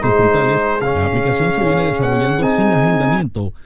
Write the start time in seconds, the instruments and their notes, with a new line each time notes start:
0.00 tuba G#3, trombone D#4, horn G#4, trumpet C5
0.81 tuba C#3, trombone C#4, trumpet F5
1.62 tuba C#4
2.02 trumpet F#5
2.40 tuba C4, trombone D#4, trumpet G#5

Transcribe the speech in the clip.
distritales, la aplicación se viene desarrollando sin agendamiento,